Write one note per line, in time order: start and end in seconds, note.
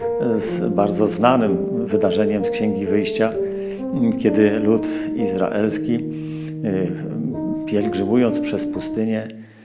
0.00 0.46 A#3
0.46 1.41 F3
1.42 1.89 G3
1.89 2.36 A3
2.38 2.84 A#3
2.84 3.31 A3
3.32 3.78 G3
3.78 4.25 C4
4.27 4.72 D4
4.72 5.18 D#4
5.18 5.64 A#3
5.64 7.29 D#3
7.33 7.80 D#4
7.80 8.27 F4
8.27 8.74 D4
8.74 8.97 D#4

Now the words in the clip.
z bardzo znanym wydarzeniem z Księgi Wyjścia, kiedy lud izraelski pielgrzymując przez pustynię,